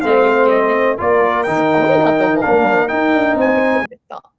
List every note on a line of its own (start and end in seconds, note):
0.00 0.99 A3
0.00 0.97 C4
0.00 0.97 C5
0.00 0.48 F5
0.48 0.96 D#5
0.97 1.47 A#3
0.97 1.45 F4
0.97 3.36 A#4
0.97 1.43 D5
1.43 1.93 D#3
1.43 2.42 D#4
1.43 2.39 G5
1.93 2.41 D#4
2.40 2.93 A#3
2.40 2.88 D4
2.40 2.88 F5
2.88 3.84 D#4
2.88 3.14 D#4
2.88 3.36 G5
3.14 3.35 D4
3.35 3.83 C4
3.35 3.84 C5
3.35 3.86 G#5